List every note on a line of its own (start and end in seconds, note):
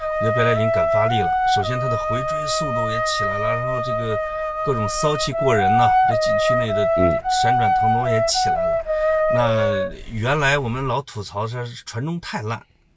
0.00 0.54 D#5
0.54 1.08 E5
1.08 1.62 F#5
1.62 5.30 D#5
5.31 5.57 E5
5.57 6.10 F#5
6.10 6.65 D#5
6.66 7.20 E5
7.22 8.03 F#5
8.03 8.30 E5
8.32 8.55 F#5
8.55 8.82 E5
8.85 9.39 D#5
9.39 9.93 C#5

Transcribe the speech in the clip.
我觉得贝莱林敢发力了。首先他的回追速度也起来了，然后这个各种骚气过人呢，这禁区内的嗯闪转腾挪也起来了。那原来我们老吐槽他是传中太烂，